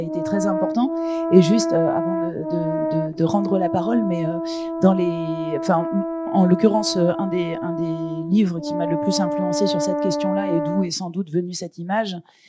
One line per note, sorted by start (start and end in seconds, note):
0.00 0.78 D#4
0.78 2.33 E4
2.33 3.11 D#4
3.12 8.56 E4
8.56 10.89 D4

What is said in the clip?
été très important. Et juste avant de, rendre la parole, mais dans les, en l'occurrence, euh, un des, un des livres qui m'a le plus influencé sur cette question-là et d'où est sans doute venue cette image,